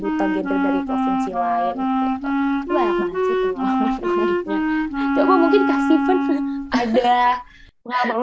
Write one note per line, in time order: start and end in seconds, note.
0.00 0.41 D#4
0.41 0.84 C#4
0.84 1.29 C4
1.30 1.74 A#3
1.74 2.19 C4
2.19 2.64 C#4
2.66 3.11 F4
3.11 3.53 F#4
3.53 3.98 C4
4.00 4.44 F4
4.44 4.88 D#4
4.88 6.68 C#4